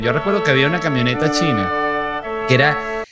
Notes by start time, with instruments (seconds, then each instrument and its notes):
0.00 bassoon A3, clarinet A4, oboe C#5, flute E5
1.11 bassoon D4, oboe D5, flute F#5
1.66 bassoon D3
2.21 bassoon A3, oboe C#5, flute E5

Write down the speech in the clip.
Yo recuerdo que había una camioneta china que era